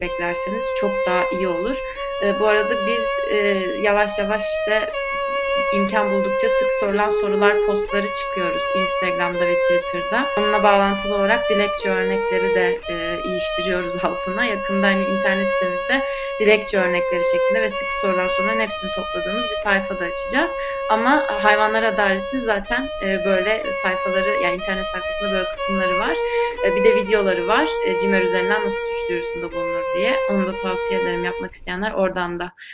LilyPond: \new Staff \with { instrumentName = "violin" } { \time 4/4 \tempo 4 = 61 c''2 cis''2 | dis''4 cis''4 c''4 gis'4 | cis''4. c''8 cis''4 d''4 | ais'4 dis''4 cis''2~ |
cis''4 c''4 cis''4 dis''4 | cis''2. dis''4 | cis''4 dis''4 cis''8 ais'8 b'8 ais'8~ | ais'2 c''4 ais'4 | }